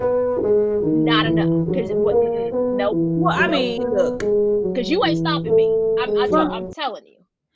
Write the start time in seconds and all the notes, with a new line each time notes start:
0.00 B3
0.42 G#3
0.82 D#3
1.24 E3
1.68 F#3
1.89 G#3
2.11 A#3
2.51 B3
2.90 E3
3.36 F#3
3.77 B3
4.20 G#3
4.62 F#3
5.02 E3
5.47 A3
6.06 G#3
6.29 F#3